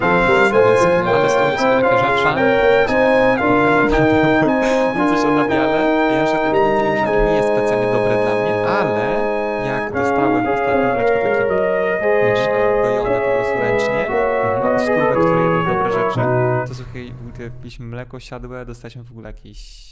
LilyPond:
<<
  \new Staff \with { instrumentName = "trumpet" } { \time 4/4 \tempo 4 = 115 f''4 gis''4 g''4. f''8~ | f''8 g''4 gis''4 f''4 g''8~ | g''8 gis''2 g''4.~ | g''8 ais''4 gis''2~ gis''8~ |
gis''2. f''4~ | f''2 dis''2~ | dis''4 e''2. | dis''4 cis''2 b'4 | }
  \new Staff \with { instrumentName = "horn" } { \time 4/4 a'8 ais'8 c''4 cis''4 c''4 | gis'8 cis''4 c''4 ais'4.~ | ais'8 c''4 ais'2~ ais'8~ | ais'4. c''2~ c''8~ |
c''2. gis'4 | cis''2. c''4~ | c''4 cis''4 b'4 cis''4~ | cis''8 b'4. ais'4 fis'4 | }
  \new Staff \with { instrumentName = "trombone" } { \time 4/4 c'4 f'2 e'8 f'8~ | f'8 ais'4 dis'4 f'4 dis'8~ | dis'4. f'4 dis'4.~ | dis'1~ |
dis'2. cis'4 | gis'4 ais'2 gis'4~ | gis'2. fis'4~ | fis'8 gis'16 a'16 gis'4 fis'8 e'8 dis'4 | }
  \new Staff \with { instrumentName = "tuba" } { \time 4/4 f8 g8 a8 f8 ais4 c'8 cis'8~ | cis'8 c'8 ais8 c'4 d'4 dis'8~ | dis'8 c'4 d'4 dis'4.~ | dis'8 g4 gis2~ gis8~ |
gis2. cis'8 dis'8 | cis'8 c'8 ais8 gis8 fis4 gis4~ | gis4 cis'4 gis4 ais4 | b4 e4 fis4 b,4 | }
>>